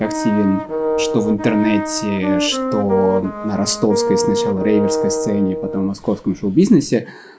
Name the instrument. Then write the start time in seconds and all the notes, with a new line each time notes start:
bassoon
0.00 D#4
0.67 D#3
1.37 D#4
2.21 D4
2.50 C4
2.88 A#3
3.21 G#3
3.87 A#3
4.55 D#3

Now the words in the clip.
активен что в интернете, что на ростовской сначала рейверской сцене, потом московском шоу-бизнесе,